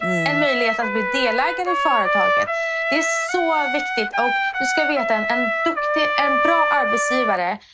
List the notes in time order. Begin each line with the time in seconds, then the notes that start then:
0.00 E5
0.81 B4
1.65 C#5
2.04 D5
2.46 E5
3.28 F#5
4.12 G5
4.53 F#5
4.95 E5
5.75 D5